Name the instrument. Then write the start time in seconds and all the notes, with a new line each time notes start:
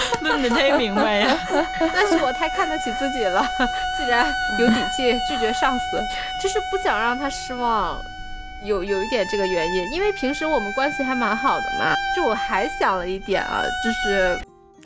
violin
0.00 F#5
8.86 A5
9.98 G5
13.31 F#5